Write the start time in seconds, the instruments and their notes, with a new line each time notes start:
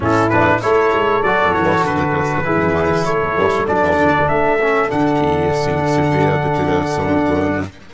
0.00 tuba A2, trombone C#4, horn E4, trumpet A4
0.29 trombone D4, trumpet B4
0.61 tuba A3, trombone E4, horn A4, trumpet C#5
0.94 tuba G#3
1.22 tuba F#3, trombone F#4, trumpet D5
1.53 tuba E3, trumpet C#5
1.83 tuba D3, trumpet B4
2.44 tuba E3, trombone E4, horn G#4
3.04 tuba A3, horn A4, trumpet C#5
3.37 tuba G3
3.67 tuba F#3, trombone D4, trumpet D5
3.97 tuba D3
4.28 tuba A3, trumpet E5
4.61 trombone C#4
4.88 tuba D3, trombone D4, trumpet F#5
7.05 tuba D4